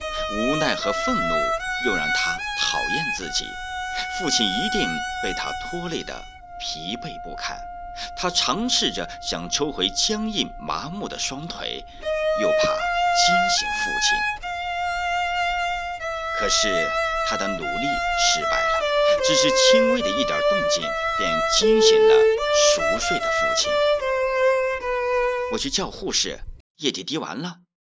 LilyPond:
\new Staff \with { instrumentName = "violin" } { \time 4/4 \tempo 4 = 75 dis''4 e''4 fis''4 gis''4 | fis''1 | f''1~ | f''2. dis''4 |
f''4 gis''4 f''2 | e''2 f''4 e''8 d''8 | c''4 d''4 e''4 a'4 | d''8 e''16 f''16 e''8 d''8 c''4 b'4 | }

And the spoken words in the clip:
无奈和愤怒又让他讨厌自己。父亲一定被他拖累得疲惫不堪。他尝试着想抽回僵硬麻木的双腿。又怕惊醒父亲，可是他的努力失败了，只是轻微的一点动静便惊醒了熟睡的父亲。我去叫护士，液体滴完了。